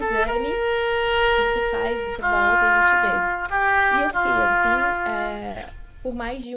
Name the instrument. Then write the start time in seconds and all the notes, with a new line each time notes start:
oboe
0.00 A4
0.27 A#4
2.21 F4
3.49 G4
4.13 F4